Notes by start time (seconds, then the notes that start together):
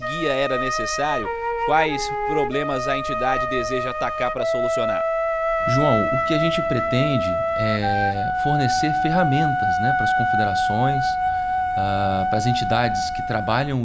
0.00 D#5
1.24 A#4
1.87 G#4
2.50 D#5
4.36 E5
7.81 G5
8.12 F#5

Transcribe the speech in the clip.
guia era necessário? Quais problemas a entidade deseja atacar para solucionar? João, o que a gente pretende é fornecer ferramentas né, para as confederações, uh, para as entidades que trabalham